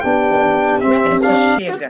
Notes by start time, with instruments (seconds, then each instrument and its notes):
0.00 tuba B3, trombone D4, horn G4, trumpet G5
0.80 trombone C4, tuba C4, trumpet E5
1.22 trombone D4, trumpet F5